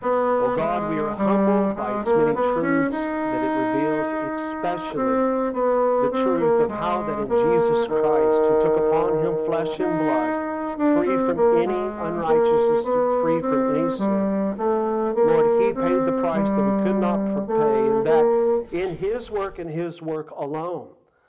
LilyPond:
\new Staff \with { instrumentName = "bassoon" } { \time 4/4 \tempo 4 = 103 b4 gis4 g4 gis8 ais8 | b8 cis'8 dis'2.~ | dis'8 c'4 b4 c'8 ais8 gis8~ | gis8 ais4 dis2~ dis8~ |
dis8. dis'4.~ dis'16 d'8 c'8 ais8 | gis4 ais4 b4 c'4 | g4 a4 ais4 c'4 | g2 a4 ais4 | }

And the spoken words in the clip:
Oh God, we are humbled by its many truths that it reveals, especially the truth of how that in Jesus Christ, who took upon him flesh and blood, free from any unrighteousness, free from any sin, Lord, he paid the price that we could not pay, and that in his work and his work alone,